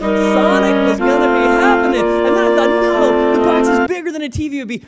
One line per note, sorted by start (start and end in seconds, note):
0.00 0.97 G3
0.00 0.48 D#4
0.00 0.98 A#4
0.00 0.97 D#5
0.48 0.97 C#4
0.98 1.95 A3
0.98 1.95 C4
0.98 3.86 F4
0.98 1.95 F5
1.95 2.92 A#3
1.95 2.93 A#3
1.95 3.38 D5
2.92 3.86 A3
2.92 3.86 C4
3.38 3.62 D#5
3.64 3.86 F5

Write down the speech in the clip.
Sonic was gonna be happening. And then I thought, no, the box is bigger than a TV would be.